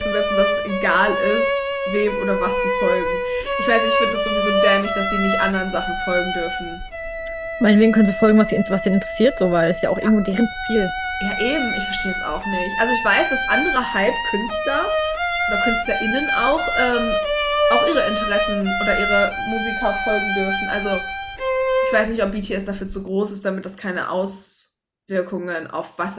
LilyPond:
\new Staff \with { instrumentName = "violin" } { \time 4/4 \tempo 4 = 87 d''4 cis''2 b'4~ | b'4 cis''4 d''4 e''4 | fis''2 e''2~ | e''2. fis''4~ |
fis''2 a''4 g''4 | ais''4 dis''4 f''4 g''4 | f''8 dis''8 d''4 dis''4 f''4 | g''2. c''4 | }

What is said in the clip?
zu setzen, dass es egal ist, wem oder was sie folgen. Ich weiß, ich finde das sowieso dämlich, dass sie nicht anderen Sachen folgen dürfen. Meinetwegen können sie folgen, was sie, was sie interessiert, so, weil es ja auch irgendwo deren Profil. Ja, eben, ich verstehe es auch nicht. Also ich weiß, dass andere Hype-Künstler oder KünstlerInnen auch, ähm, auch ihre Interessen oder ihre Musiker folgen dürfen. Also ich weiß nicht, ob BTS dafür zu groß ist, damit das keine Auswirkungen auf was